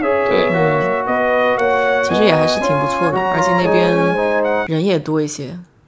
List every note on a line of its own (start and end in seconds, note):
0.00 0.26 C#4
0.00 0.53 G#4
0.00 1.05 C#5
0.00 1.05 E5
0.29 0.55 B3
0.53 1.06 A#3
0.53 2.59 F#4
1.06 1.57 B3
1.06 1.58 B4
1.06 1.57 D#5
1.57 2.08 A#3
1.57 2.09 C#5
1.57 2.09 F#5
2.09 2.60 B3
2.09 2.61 D#5
2.09 3.12 G#5
2.60 3.12 C#4
2.60 3.12 F4
2.60 4.13 C#5
3.12 3.61 F#3
3.12 3.36 F#4
3.12 3.64 A#5
3.36 3.62 F4
3.61 4.65 G#3
3.61 3.91 D#4
3.61 4.42 G#5
3.92 4.16 C#4
4.13 4.67 D#4
4.13 4.65 C5
4.44 4.67 F#5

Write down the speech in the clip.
对，嗯，其实也还是挺不错的，而且那边人也多一些，